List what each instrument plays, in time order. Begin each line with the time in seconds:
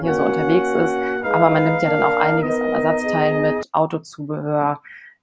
0.00 tuba A#3, trombone C#4, horn F#4, trumpet F#5
1.22 tuba G#3, trombone D#4, horn B4, trumpet F5
1.82 tuba A#3, trombone D4, horn A#4
2.42 tuba B3, trombone D#4, trumpet D#5
3.04 horn G#4